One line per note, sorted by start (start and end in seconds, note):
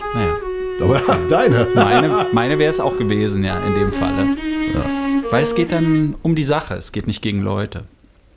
0.00 0.41 G#4
0.41 3.48 F#4
3.49 3.92 G#4
3.92 4.36 C#4
4.36 4.80 D#4
4.81 5.22 C#4
5.22 5.66 A#3
5.68 6.12 D#4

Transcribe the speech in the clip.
Naja. Aber deine. Meine, meine wäre es auch gewesen, ja, in dem Falle. Weil es geht dann um die Sache, es geht nicht gegen Leute.